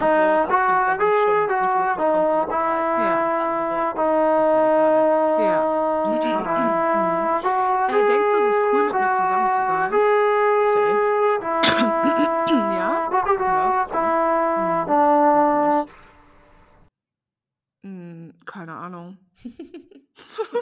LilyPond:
\new Staff \with { instrumentName = "trombone" } { \time 4/4 \tempo 4 = 121 dis'4 fis'4 gis'4 fis'4 | dis'4 e'2. | dis'1~ | dis'4 e'2 fis'4 |
gis'2 fis'2 | gis'2. e'4~ | e'2~ e'8 fis'16 g'16 fis'4 | e'2 d'2 | }